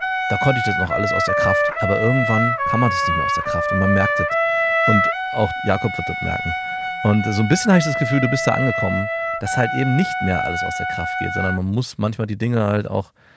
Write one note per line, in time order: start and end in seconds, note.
0.00 0.86 F#5
0.89 1.27 E5
1.27 1.70 D5
1.75 2.57 E5
2.57 3.43 C#5
3.44 4.29 D5
4.29 5.12 E5
5.12 7.69 F#5
7.71 9.42 E5
9.44 11.58 F#5